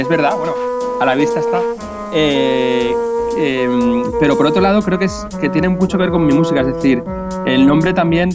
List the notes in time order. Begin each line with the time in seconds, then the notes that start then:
0.00 B3
1.16 A#3
1.76 G#3
2.32 A#3
3.54 B3
4.11 A#3
4.71 G#3
5.30 F#3
5.88 E3
7.04 F#3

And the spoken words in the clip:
es verdad, bueno, a la vista está. Eh, em, pero por otro lado creo que, es, que tiene mucho que ver con mi música, es decir, el nombre también